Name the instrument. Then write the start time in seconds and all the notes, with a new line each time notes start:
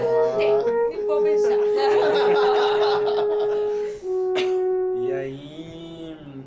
horn
0.00 A#4
0.33 G#4
0.62 A#4
0.94 G#4
4.02 F#4